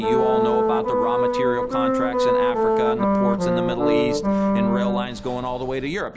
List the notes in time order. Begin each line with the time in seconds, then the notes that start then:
0.00 A3
0.82 B3
1.70 C4
2.10 B3
2.52 A3
2.97 G3
3.37 F3
3.76 D3
4.22 G3